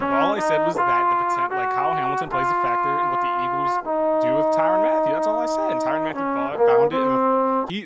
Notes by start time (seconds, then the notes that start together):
0.00 C#4
0.37 D#4
0.77 F4
1.50 F#4
2.31 F4
3.84 D#4
6.13 C#4
6.57 A#3
6.90 C4